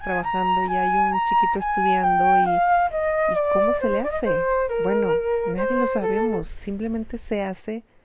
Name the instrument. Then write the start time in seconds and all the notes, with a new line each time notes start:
flute
0.00 G#5
0.23 A#5
0.67 G#5
1.12 A#5
1.59 G#5
2.02 G5
2.45 F5
2.90 D#5
3.35 D5
3.80 C5
4.03 D5
4.09 D#5
4.25 C5
4.68 A#4
5.56 C5
6.01 A4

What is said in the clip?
trabajando y hay un chiquito estudiando y y cómo se le hace bueno nadie lo sabemos simplemente se hace